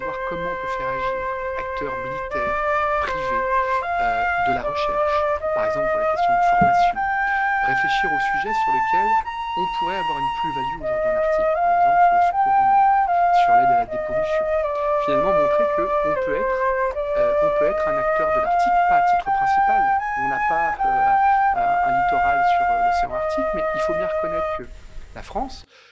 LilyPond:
\new Staff \with { instrumentName = "flute" } { \time 4/4 \tempo 4 = 78 c''2. d''4 | c''4 f''4 d''4 dis''4 | f''4 g''2 a''4 | ais''2 dis''4 f''4 |
g''4 f''4 dis''4 d''4~ | d''4 c''4 d''4 dis''4 | f''4 g''4 gis''4 g''4 | f''2 dis''2 | }